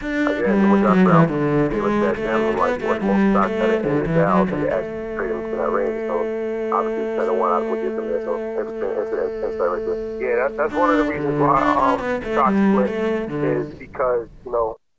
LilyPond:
\new Staff \with { instrumentName = "cello" } { \time 4/4 \tempo 4 = 140 d'4 g4 fis8 e8 d4 | gis4 a4 b8 a8 g4 | a4 d8 e8 fis8 d8 a4~ | a1~ |
a1~ | a1~ | a4 d'4 d4 d'8 cis'8 | b8 a8 g4 a4 d4 | }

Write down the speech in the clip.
again, when Josh Brown gave us that gem, like like most stocks that are in the Dow, they actually trade them to that range. And so obviously ten to one would get them there. So interesting insight, insight right there. Yeah, that, that's one of the reasons why um stock split is because you know